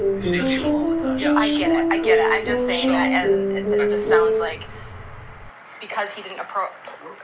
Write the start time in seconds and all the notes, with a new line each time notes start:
0.00 G3
0.24 F3
0.39 C4
0.63 D4
0.82 E4
1.02 C4
1.21 D4
1.63 E4
2.03 A3
2.46 B3
2.81 C4
3.23 G3
3.63 G#3
4.07 A3